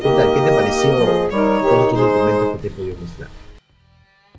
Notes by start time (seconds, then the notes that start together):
0.00 D#3 A#3 G4 D#5
0.98 F3 G#4
1.30 G3 D#4 A#4 C#5
1.59 D#3 G4
1.93 G#3 G#4 C5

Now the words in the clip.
¿Qué tal? ¿Qué te pareció todos estos documentos que te he podido mostrar?